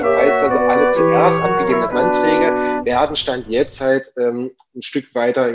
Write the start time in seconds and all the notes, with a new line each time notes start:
0.00 A#3 G4 C#5 E5
0.26 F#4
0.48 B3 B4 D5
0.95 E3 G4 C#5
1.42 F#3 F#4 A#4
1.70 E4
1.89 B3 D4 F#4 B4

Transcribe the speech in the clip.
Das heißt also, alle zuerst abgegebenen Anträge werden Stand jetzt halt ähm, ein Stück weiter